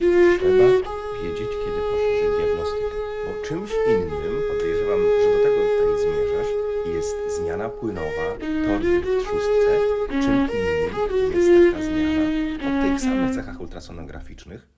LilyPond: \new Staff \with { instrumentName = "viola" } { \time 4/4 \tempo 4 = 143 f'4 fis'4 gis'2~ | gis'1~ | gis'8. a'4 gis'2~ gis'16~ | gis'1~ |
gis'2. ais'4 | dis'4 f'8 fis'8 gis'2 | cis'4 ais'4 gis'8 fis'8 f'4 | dis'2 cis'4 c'4 | }